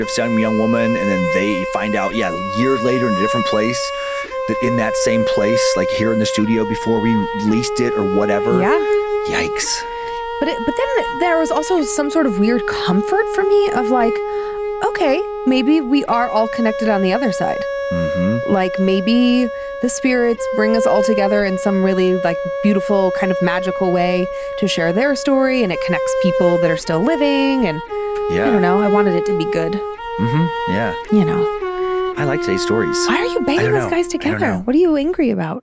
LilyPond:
\new Staff \with { instrumentName = "violin" } { \time 4/4 \tempo 4 = 56 c''2 cis''2 | c''2 ais'4 gis'4~ | gis'4 ais'2 gis'4~ | gis'2. cis''4~ |
cis''2. c''4 | cis''1 | c''4 ais'4 gis'2 | ais'4 gis'8 fis'8 f'2 | }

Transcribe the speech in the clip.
of some young woman, and then they find out, yeah, years later in a different place, that in that same place, like here in the studio before we leased it or whatever. Yeah. Yikes. But it, but then there was also some sort of weird comfort for me of like, okay, maybe we are all connected on the other side. Mm-hmm. Like maybe the spirits bring us all together in some really like beautiful kind of magical way to share their story, and it connects people that are still living. And Yeah. I don't know, I wanted it to be good. Mhm. Yeah. You know, I like today's stories. why are you banging those know. guys together? What are you angry about?